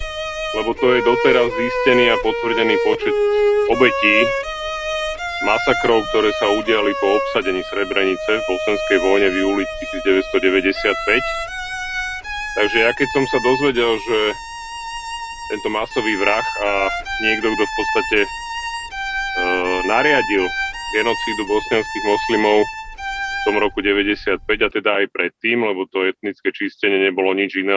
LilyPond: \new Staff \with { instrumentName = "violin" } { \time 4/4 \tempo 4 = 81 dis''4 ais'4 b'4 ais'4 | gis'4 cis''4 dis''4 f''4 | dis''4 cis''4 dis''2~ | dis''2~ dis''8 e''4 fis''8~ |
fis''8 gis''4 a''4 ais''4.~ | ais''4. a''4 f''8 g''8 a''8~ | a''8 ais''4 g''4 a''4 g''8 | ais''4 a''2 g''4 | }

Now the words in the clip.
lebo to je doteraz zistený a potvrdený počet obetí masakrov, ktoré sa udiali po obsadení Srebrenice v bosenskej vojne v júli 1995. Takže ja keď som sa dozvedel, že tento masový vrah a niekto, kto v podstate nariadil genocídu bosnianských moslimov v tom roku 95 a teda aj predtým, lebo to etnické čistenie nebolo nič iné,